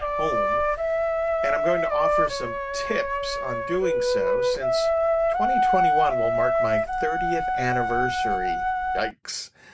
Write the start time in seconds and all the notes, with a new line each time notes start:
0.00 D5
0.76 E5
1.90 D5
2.28 C#5
3.81 B4
4.59 E5
5.34 F#5
6.09 E5
6.86 F#5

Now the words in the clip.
home, and I'm going to offer some tips on doing so since 2021 will mark my 30th anniversary, yikes,